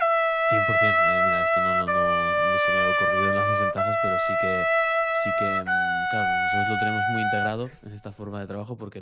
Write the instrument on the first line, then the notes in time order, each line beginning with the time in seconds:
trumpet
0.00 E5
1.86 D5
3.77 E5
5.66 F#5